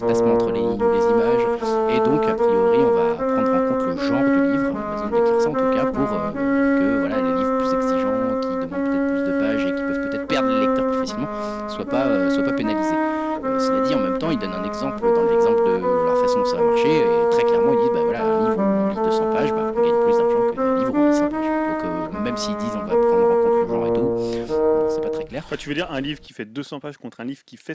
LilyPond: \new Staff \with { instrumentName = "bassoon" } { \time 4/4 \tempo 4 = 76 ais,4 ais4 a4 ais4 | c'4 cis'4 gis8 ais8 c'8 gis8 | cis'4 c'2 cis'4~ | cis'4 c'4 gis4 cis'4 |
dis'4 c'4 gis4 ais4 | b4 ais2 a8 g8 | a4 ais4 c'8 d'8 dis'4 | gis4 ais4 ais,4 dis4 | }